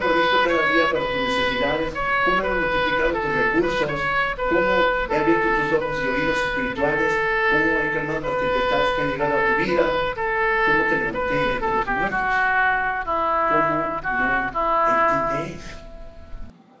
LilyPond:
\new Staff \with { instrumentName = "oboe" } { \time 4/4 \tempo 4 = 124 b'4 cis''4 b'2 | cis''4 b'4. a'4 b'8 | cis''4 b'4. a'4. | b'2 a'2~ |
a'4 b'2 a'4 | b'4 a'2 b'4 | a'8 g'8 fis'2 e'4~ | e'4 fis'4 e'2 | }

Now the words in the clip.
provisto cada día para tus necesidades? ¿Cómo he multiplicado tus recursos? ¿Cómo he abierto tus ojos y oídos espirituales? ¿Cómo he calmado las tempestades que han llegado a tu vida? ¿Cómo te levanté de entre los muertos? ¿Cómo no entendéis?